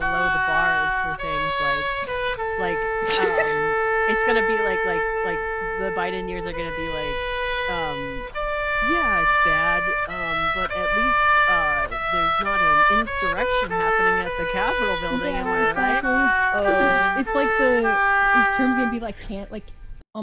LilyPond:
\new Staff \with { instrumentName = "oboe" } { \time 4/4 \tempo 4 = 101 fis'2 cis''4. b'8 | a'1~ | a'2. b'4~ | b'2 d''2~ |
d''4 e''4 d''2 | e''4 d''4 cis''8 b'8 a'4 | b'2 a'8 g'8 fis'4 | g'4 a'4 g'2 | }